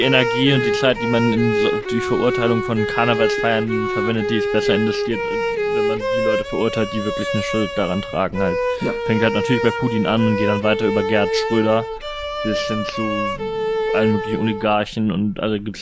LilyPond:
\new Staff \with { instrumentName = "violin" } { \time 4/4 \tempo 4 = 130 ais'4 gis'4 ais'4 gis'4 | fis'2 gis'2 | fis'4 gis'2 ais'4 | gis'4 c''4 cis''2~ |
cis''2 b'4 ais'4~ | ais'2 b'4 a'4~ | a'2 d''2 | cis''4 a'2. | }